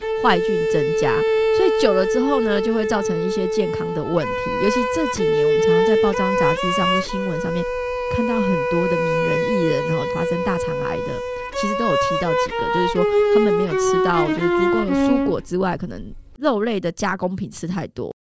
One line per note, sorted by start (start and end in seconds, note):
0.01 4.20 A4
4.20 5.16 B4
5.18 6.13 A4
6.13 6.56 B4
6.56 7.04 C#5
7.08 11.52 B4
11.52 12.24 C#5
12.24 12.48 B4
12.49 12.95 A#4
12.95 13.67 G#4
13.70 14.13 F#4
14.13 14.25 F4
14.25 14.37 D#4
14.38 14.86 F4
14.86 15.34 C#4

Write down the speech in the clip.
坏菌增加。所以久了之后呢，就会造成一些健康的问题。尤其这几年，我们常常在报章杂志上或新闻上面看到很多的名人艺人，然后发生大肠癌的，其实都有提到几个，就是说他们没有吃到就是足够的蔬果之外，可能肉类的加工品吃太多。